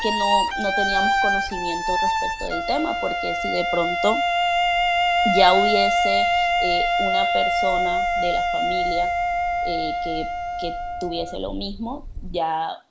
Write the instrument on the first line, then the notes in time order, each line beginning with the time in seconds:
violin
0.00 A#5
0.50 G5
1.51 A5
2.49 F5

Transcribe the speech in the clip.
que no, no teníamos conocimiento respecto del tema, porque si de pronto ya hubiese eh, una persona de la familia eh, que tuviese lo mismo, ya